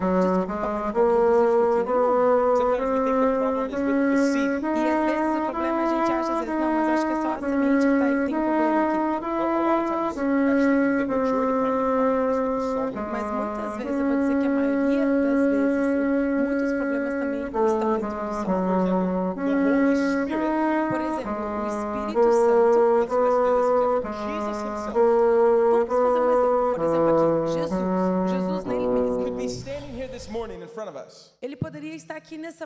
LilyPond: \new Staff \with { instrumentName = "bassoon" } { \time 4/4 \tempo 4 = 65 fis8 gis8 ais4 b4 c'4 | cis'4 dis'4 e'4 dis'4 | cis'4 dis'4 e'4 cis'4 | c'2 gis4 cis'4~ |
cis'2. a8 gis8 | fis4 cis'4 dis'4 gis4 | ais4 b4 gis4 ais4 | b4 e4 fis4 b,4 | }